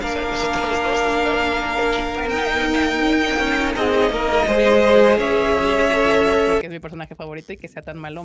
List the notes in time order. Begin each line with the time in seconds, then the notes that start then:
0.00 A#3 D4 A#4 F5
2.29 D#4 G5
3.39 C#4
3.75 C4 G#4 D#5
4.10 A#3 A#4
4.46 G#3 G#4 C5
5.17 C#4 C#5 E5
5.92 A4